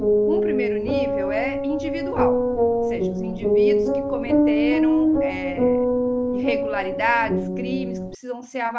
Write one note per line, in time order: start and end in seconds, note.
0.00 0.86 G#3
0.86 2.15 C#4
2.17 2.56 B3
2.56 2.98 A#3
2.98 3.41 F#3
3.42 3.85 G#3
3.85 4.28 C#4
4.29 4.70 D4
4.70 5.13 D#4
5.14 5.56 C#4
5.57 6.42 B3
6.42 7.28 C#4
7.28 8.14 F#3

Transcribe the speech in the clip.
Um primeiro nível é individual, ou seja, os indivíduos que cometeram é, irregularidades, crimes que precisam ser